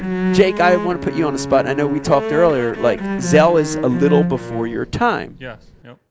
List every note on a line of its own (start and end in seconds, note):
0.00 0.44 F#3
0.44 0.89 G#3
0.92 2.04 C#3
2.04 2.49 A3
2.51 2.74 A#3
2.75 2.98 A3
2.99 3.22 G3
3.22 3.45 F3
3.45 3.90 D#3
3.93 4.34 F3
4.34 4.79 A#2